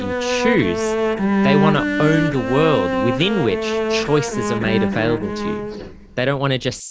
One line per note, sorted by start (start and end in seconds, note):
0.00 0.58 B3
0.60 1.17 A3
1.18 1.75 G3
1.75 2.33 D4
2.34 3.20 C4
3.21 3.48 A#3
3.48 4.06 A3
4.06 4.32 A#3
4.32 4.60 G#3
4.63 4.92 G3
4.95 5.21 D#3
5.21 5.78 G#3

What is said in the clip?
you choose. They want to own the world within which choices are made available to you. They don't want to just